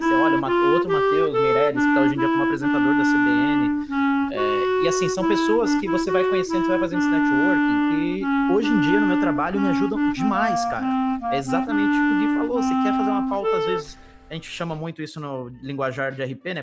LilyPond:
\new Staff \with { instrumentName = "clarinet" } { \time 4/4 \tempo 4 = 139 e'4 f'4 g'4 a'4 | d'4 e'4 d'2~ | d'4 cis'4 fis'2 | e'4 d'8 e'8 fis'4 e'4 |
d'2. cis'4 | d'2 cis'4 d'8 c'8 | ais4 c'4 ais8 c'8 d'4~ | d'4 c'2 a'4 | }